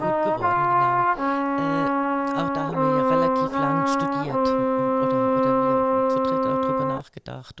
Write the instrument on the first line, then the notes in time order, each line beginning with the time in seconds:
trombone
0.00 D#4
0.41 F4
1.17 C#4
2.73 C4
3.50 C#4
4.31 C4